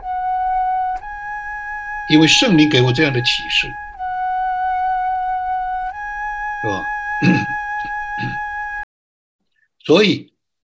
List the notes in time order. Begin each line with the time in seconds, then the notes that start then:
0.00 F#5
1.00 G#5
3.95 F#5
5.91 G#5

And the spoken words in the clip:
因为圣灵给我这样的启示，是吧？所以